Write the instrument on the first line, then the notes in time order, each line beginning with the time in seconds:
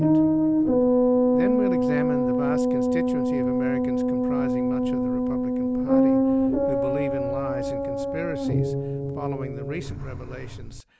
tuba
0.00 D#4
0.67 B3
5.87 C4
6.53 C#4
8.50 C#3